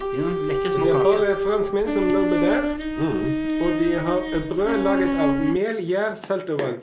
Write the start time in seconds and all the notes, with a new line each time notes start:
0.00 G4
1.86 D4
2.79 D#4
4.64 C#4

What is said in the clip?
Ja, Det er kaker. bare franskmenn som lobber der. Og de har eh, brød laget av mel, gjær, salt og vann.